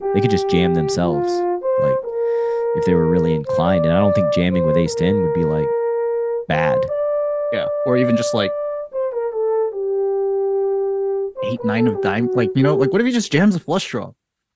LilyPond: \new Staff \with { instrumentName = "horn" } { \time 4/4 \tempo 4 = 148 g'2~ g'8 f'4. | c''4 ais'2.~ | ais'8 c''8 d''2 c''4 | ais'1 |
c''4 d''2.~ | d''2 c''8 ais'8 a'4 | g'1 | c''8 b'8 a'8 g'8 fis'4 g'4 | }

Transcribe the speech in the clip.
they could just jam themselves like if they were really inclined and i don't think jamming with ace 10 would be like bad Yeah. Or even just like eight, nine of dime. Like, you know, like what if he just jams a flush draw?